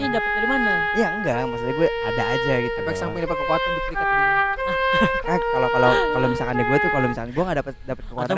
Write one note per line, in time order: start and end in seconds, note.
0.00 1.30 G#4
1.31 3.26 A#4
3.26 3.91 C5
3.94 4.57 G4
4.57 5.22 C5
5.24 6.53 A#4
6.53 7.18 G#4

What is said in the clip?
nih dapat dari mana? ya enggak maksudnya gue ada aja gitu efek samping dapat kekuatan duplikat jadinya. Kan kalau kalau kalau misalkan deh gue tuh kalau misalkan gue nggak dapat dapat kekuatannya